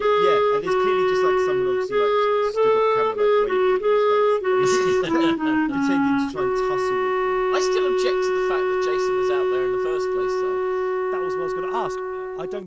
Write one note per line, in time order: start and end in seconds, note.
0.00 0.63 G#4
0.63 1.88 F#4
1.88 2.51 G#4
2.53 3.15 A4
3.15 3.46 G#4
3.46 3.78 F#4
3.79 4.40 G#4
4.40 5.04 F#4
5.05 5.36 E4
5.36 5.68 D#4
5.68 6.31 C#4
6.33 12.63 F#4